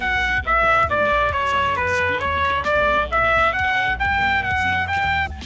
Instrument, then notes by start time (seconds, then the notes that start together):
trumpet
0.00 F#5
0.45 E5
0.89 D5
1.32 C#5
1.76 B4
2.19 C#5
2.64 D5
3.11 E5
3.52 F#5
3.99 G5
4.43 F#5
4.87 G5